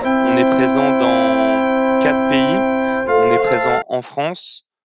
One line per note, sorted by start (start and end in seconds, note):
0.00 3.06 C4
0.00 3.06 E4
0.00 3.80 C5
0.00 3.08 G5
3.06 3.82 A3
3.06 3.44 F4
3.06 3.82 F5
3.45 3.82 A4